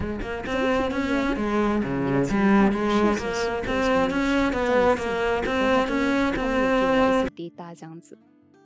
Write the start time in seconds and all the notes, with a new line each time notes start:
0.00 G#3
0.21 A#3
0.46 C4
0.91 C#4
1.36 G#3
1.83 C#3
2.30 G3
2.72 G#3
3.17 A#3
3.66 C4
4.10 C#4
4.52 B3
4.97 A#3
5.46 C4
5.88 C#4
6.35 C4